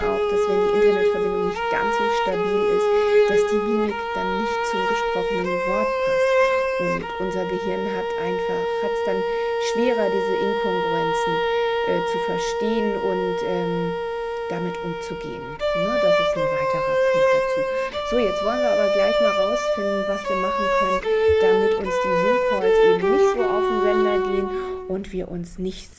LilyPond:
\new Staff \with { instrumentName = "violin" } { \time 4/4 \tempo 4 = 77 gis'2 ais'4 gis'4~ | gis'4 ais'2 c''4~ | c''4 ais'2.~ | ais'1~ |
ais'1 | d''4 c''2 d''4~ | d''2 cis''4 a'4 | b'4 a'8 g'8 fis'2 | }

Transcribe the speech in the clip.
auch, dass wenn die Internetverbindung nicht ganz so stabil ist, dass die Mimik dann nicht zum gesprochenen Wort passt. Und unser Gehirn hat einfach, hat es dann schwerer, diese Inkongruenzen äh, zu verstehen und ähm, damit umzugehen. Ne, das ist ein weiterer Punkt dazu. So, jetzt wollen wir aber gleich mal rausfinden, was wir machen können, damit uns die Zoom-Calls eben nicht so auf den Sender gehen und wir uns nicht